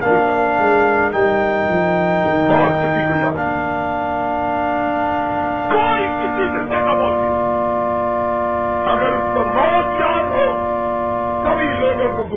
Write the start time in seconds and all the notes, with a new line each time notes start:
0.00 A#3 D4 A#4 F5
0.58 G#3
1.12 G3 D#4 G5
1.68 F3
2.25 D#3
3.36 A#3 D4 F5
6.67 F4 D5 A#5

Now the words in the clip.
بھول جا۔ موت کسی کو یاد نہیں۔ کوئی کسی بندے کا موت نہیں۔ اگر اس کو موت یاد ہو، کبھی لوگوں کو